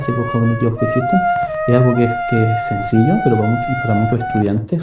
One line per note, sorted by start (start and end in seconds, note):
0.00 0.72 C#5
0.76 0.99 D#5
0.99 1.47 F5
1.47 1.94 D#5
1.94 2.92 F5
2.92 3.41 F#5
3.41 4.15 F5
4.18 4.42 F#5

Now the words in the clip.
secos cognitivos que existen, es algo que es, que es sencillo, pero para, muchos para muchos estudiantes